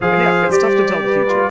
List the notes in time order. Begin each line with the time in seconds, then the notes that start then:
0.00 F3 G#4 C5 F5
0.49 G3 G4 D5
1.03 B4
1.27 F4